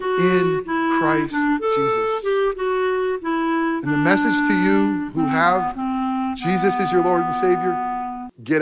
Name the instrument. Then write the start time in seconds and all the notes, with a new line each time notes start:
clarinet
0.00 F#4
0.65 E4
1.29 D4
1.59 A4
2.22 G4
2.55 F#4
3.21 E4
3.83 D4
5.14 C4
5.41 B3
5.74 C4
6.38 B3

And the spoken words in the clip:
in Christ Jesus. And the message to you who have Jesus as your Lord and Savior get